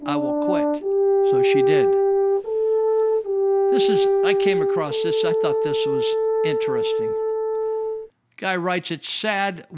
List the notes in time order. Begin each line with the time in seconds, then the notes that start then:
0.00 D4
0.81 G4
2.44 A4
3.24 G4
4.86 A4